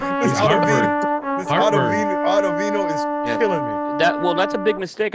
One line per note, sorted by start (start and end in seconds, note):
0.00 0.48 C#4
0.50 1.22 D4
1.22 1.44 C#4
1.44 4.80 D4